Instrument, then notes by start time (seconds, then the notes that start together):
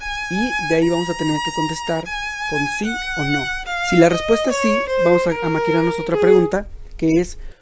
violin
0.00 G#5
0.80 A#5
2.05 G#5
2.83 F#5
3.65 F5
4.09 D#5
4.49 C#5
4.86 C5
5.30 A#4
6.11 G#4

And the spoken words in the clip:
Y de ahí vamos a tener que contestar con sí o no. Si la respuesta es sí, vamos a, a maquinarnos otra pregunta que es